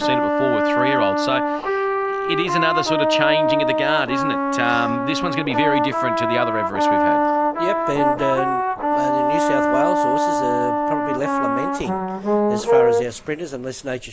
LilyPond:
\new Staff \with { instrumentName = "trombone" } { \time 4/4 \tempo 4 = 147 d'1 | g'2 f'4 dis'4~ | dis'2 cis'2~ | cis'4. d'4 e'4.~ |
e'8 d'2 e'4 d'8 | e'8 fis'4 d'2~ d'8~ | d'2.~ d'8 cis'8~ | cis'4 fis4 gis4 ais4 | }